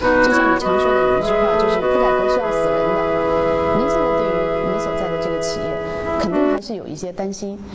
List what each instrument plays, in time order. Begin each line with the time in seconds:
0.00 bassoon B2, clarinet D#4, oboe F#4, flute B4
0.29 clarinet E4, flute C#5
0.59 bassoon B3, clarinet F#4, oboe B4, flute D#5
1.18 bassoon G#3, clarinet G#4, flute E5
1.51 bassoon A3
1.79 bassoon B3, clarinet F#4, flute D#5
2.39 bassoon E3, clarinet G#4, flute E5
6.04 bassoon E4
6.29 bassoon D4, clarinet F#4